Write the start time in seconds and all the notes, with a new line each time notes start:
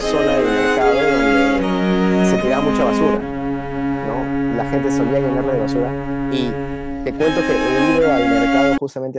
0.00 C4 D#4 G#4 D#5
0.44 F#5
0.80 C#4 F5
1.59 F#3 A#4 D#5
2.41 G#3 C4 G#4
3.20 C#3 C#4 F5
7.19 C4 D#4 G#5
8.01 C#4 F5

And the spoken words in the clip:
zona del mercado donde se tiraba mucha basura, ¿no? La gente solía llenarle de basura y te cuento que he ido al mercado justamente